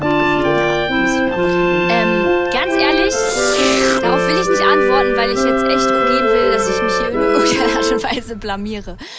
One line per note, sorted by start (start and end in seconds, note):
0.00 0.44 D4
0.00 0.87 F4
0.00 0.89 D5
0.00 0.43 A5
0.43 0.88 A#3
0.43 1.30 G5
0.87 1.32 C4
0.87 1.32 E4
0.87 3.34 C5
1.30 2.23 F3
1.30 2.68 F4
1.30 2.64 A5
2.24 2.67 F4
2.65 3.12 E4
2.65 3.09 G4
2.65 3.09 G5
3.09 3.33 A3
3.09 3.32 A4
3.09 3.56 F5
3.33 3.55 B3
3.33 4.00 G4
3.33 3.77 D5
3.57 4.01 C4
3.57 4.01 E5
3.77 4.44 C5
4.00 4.44 F3
4.00 4.44 A4
4.00 5.35 D5
4.44 5.32 G3
4.44 6.23 G4
4.44 5.34 B4
5.34 5.99 C4
5.34 7.13 C5
5.34 6.65 E5
5.99 6.21 B3
6.21 6.40 A3
6.21 7.12 A4
6.40 6.62 G3
6.64 7.09 F#3
6.64 7.10 D5
7.12 7.57 G#3
7.12 8.00 E4
7.12 7.56 B4
7.12 7.54 E5
7.54 8.02 A3
7.54 8.01 A4
7.54 7.98 C5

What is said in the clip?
abgewöhnen. Ja. Die muss ich mir auch abgewöhnen. Ähm, ganz ehrlich, darauf will ich nicht antworten, weil ich jetzt echt umgehen will, dass ich mich hier in irgendeiner Art und Weise blamiere.